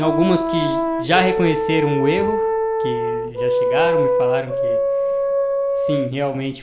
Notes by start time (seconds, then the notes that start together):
0.00 E4
1.11 A4
3.34 B4
4.47 C#5